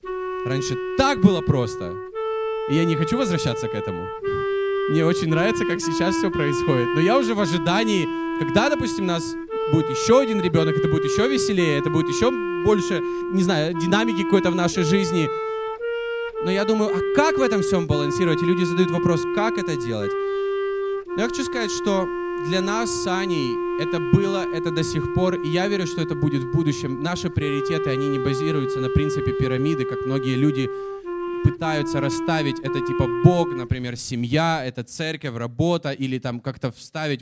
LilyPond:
\new Staff \with { instrumentName = "clarinet" } { \time 4/4 \tempo 4 = 57 fis'2 a'2 | g'4 f'8 e'8 f'4 e'4~ | e'4 a'4 g'4 f'4~ | f'4 e'4 a'4 ais'8 a'8 |
g'4 f'2 g'4 | f'1~ | f'2 g'2~ | g'4. f'8 e'4 f'4 | }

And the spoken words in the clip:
Раньше так было просто. И я не хочу возвращаться к этому. Мне очень нравится, как сейчас все происходит. Но я уже в ожидании, когда, допустим, у нас будет еще один ребенок, это будет еще веселее, это будет еще больше, не знаю, динамики какой-то в нашей жизни. Но я думаю, а как в этом всем балансировать? И люди задают вопрос, как это делать? Но я хочу сказать, что для нас с Аней это было, это до сих пор, и я верю, что это будет в будущем. Наши приоритеты, они не базируются на принципе пирамиды, как многие люди пытаются расставить это типа Бог, например, семья, это церковь, работа, или там как-то вставить.